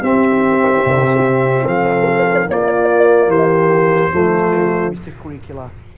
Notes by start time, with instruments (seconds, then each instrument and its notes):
0.00 tuba C4, trombone C4, horn G4, trumpet E5
0.85 tuba C3
1.66 tuba F3, horn A4, trumpet F5
2.48 trombone A#3, tuba A#3, horn F4, trumpet D5
3.26 tuba E3, horn G4, trumpet C5
4.11 tuba F3, trombone A3, horn F4